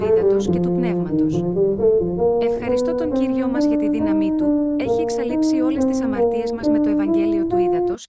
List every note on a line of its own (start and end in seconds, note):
0.00 0.20 A3
0.20 0.43 G3
0.47 1.08 F3
1.08 1.31 D#3
1.32 1.54 F3
1.54 1.76 G3
1.78 1.99 A3
1.99 2.17 F3
2.17 2.61 A#3
2.66 3.10 B3
3.10 3.54 C4
3.54 3.98 D4
3.99 4.40 D#4
4.40 4.84 D4
4.85 5.29 A#3
5.29 5.73 D#4
5.76 6.15 C4
6.15 6.59 A#3
6.62 7.05 D4
7.05 7.50 E4
7.50 7.95 F4